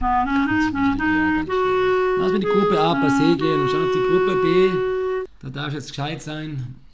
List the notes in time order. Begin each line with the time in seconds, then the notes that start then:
0.01 B3
0.25 C#4
0.46 D#4
0.72 C#4
0.96 D#4
1.46 F#4
2.40 G#4
2.88 C#4
3.37 F#4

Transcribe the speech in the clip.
Ganz schwierig. Ja, ganz schwierig. Lass mir die Gruppe A se gehen und schauen auf die Gruppe B. Da darf jetzt gescheit sein.